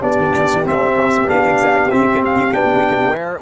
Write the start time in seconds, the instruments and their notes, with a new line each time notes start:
0.00 tuba B3, trombone D4, horn G4, trumpet D5
0.64 tuba C4, trombone C4, trumpet E5
1.27 tuba B3, trombone D4, trumpet F5
1.90 tuba C4, trombone C4, trumpet E5
2.25 trumpet F5
2.52 tuba B3, trombone D4, trumpet G5